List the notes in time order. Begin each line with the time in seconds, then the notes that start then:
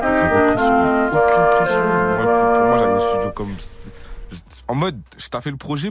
0.00 C4 D#4 G4 D#5
0.28 A#3 D4
0.54 A3 C4 F4 F5
0.82 D#5
1.10 A#3 D5
1.64 F3 A3 C5
2.20 A#3 D5